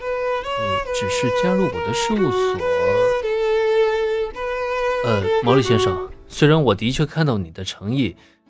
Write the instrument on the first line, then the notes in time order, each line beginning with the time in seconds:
violin
0.00 B4
0.44 C#5
0.85 B4
1.72 A#4
2.17 F#4
2.59 B4
3.22 A4
4.34 B4
5.23 A4
5.45 G4
5.64 F#4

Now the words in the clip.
呃，只是加入我的事务所。呃，毛利先生，虽然我的确看到你的诚意，